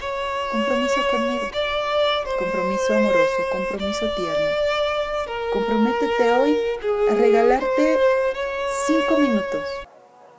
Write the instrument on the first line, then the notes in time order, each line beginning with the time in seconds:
violin
0.00 C#5
1.53 D5
2.25 C5
3.79 D5
5.26 A#4
6.81 G#4
7.59 C5
8.34 C#5